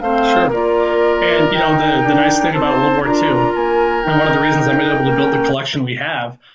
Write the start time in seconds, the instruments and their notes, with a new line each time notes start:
0.00 bassoon A3, clarinet C4, oboe C5, flute F5
0.46 bassoon A#3, clarinet F4, oboe A#4, flute D5
1.51 bassoon D#4, clarinet D#4, flute G5
2.03 bassoon D4
2.52 bassoon C4, oboe C5, flute A5
3.03 bassoon D4, clarinet F4, oboe A#4, flute A#5
3.55 bassoon A#3, flute G#5
4.03 bassoon D#4, clarinet D#4, flute G5
5.03 bassoon A#3, clarinet C#4